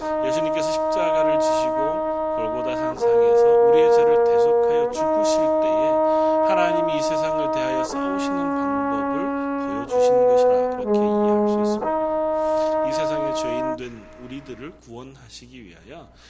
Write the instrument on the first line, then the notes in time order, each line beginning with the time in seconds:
trombone
0.00 D#4
2.98 A#3
4.94 D#4
7.91 C#4
9.88 B3
10.82 G#3
11.83 D#4